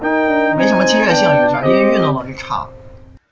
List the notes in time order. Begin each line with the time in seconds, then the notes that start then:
0.00 D#4 A#4 G5
0.27 D4
0.54 C4 C5 G#5
1.07 B3 D4 D5 G5
1.52 F5
1.61 C4 G4 C5 D#5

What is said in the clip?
没什么侵略性一个球员，因为运动能力差，